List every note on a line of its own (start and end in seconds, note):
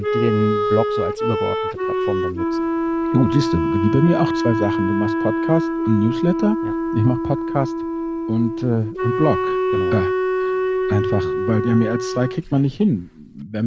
0.00 1.15 G#4
1.16 1.74 A4
1.75 2.32 F#4
2.33 8.95 E4
8.95 12.41 F#4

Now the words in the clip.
den Blog so als übergeordnete Plattform dann nutzen. Ja gut, siehst du, wie bei mir auch zwei Sachen. Du machst Podcast und Newsletter. Ja. Ich mache Podcast und, äh, und Blog. Genau. Äh, einfach, weil ja mehr als zwei kriegt man nicht hin, wenn